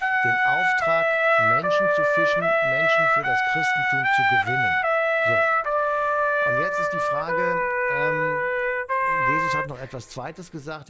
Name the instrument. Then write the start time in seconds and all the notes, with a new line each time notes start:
trumpet
0.00 F#5
0.80 E5
1.62 D5
2.41 E5
3.23 F#5
4.04 G5
4.46 F#5
4.83 E5
5.65 D5
7.27 B4
8.88 C5